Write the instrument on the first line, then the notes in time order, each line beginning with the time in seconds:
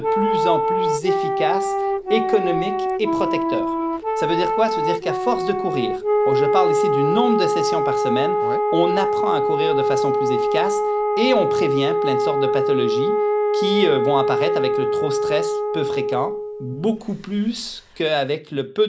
saxophone
0.00 A4
1.00 G4
2.01 F#4
3.00 E4
4.01 A4
4.99 F#4
5.99 G#4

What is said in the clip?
plus en plus efficace, économique et protecteur. Ça veut dire quoi? Ça veut dire qu'à force de courir, je parle ici du nombre de sessions par semaine, on apprend à courir de façon plus efficace et on prévient plein de sortes de pathologies qui euh, vont apparaître avec le trop stress peu fréquent, beaucoup plus qu'avec le peu